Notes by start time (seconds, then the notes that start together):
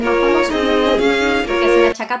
0.00 A#3 F4 A#4 C#5
0.49 C4 D#4 G#4 D#5
0.98 C#4 F5
1.20 D#4
1.43 A#3 F4 A#4 C#5